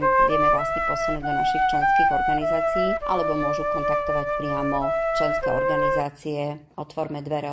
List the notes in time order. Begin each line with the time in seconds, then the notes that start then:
0.00 C5
0.28 D5
0.58 E5
1.22 F#5
1.80 G5
2.09 F#5
2.39 E5
3.00 D5
4.81 E5
5.42 C5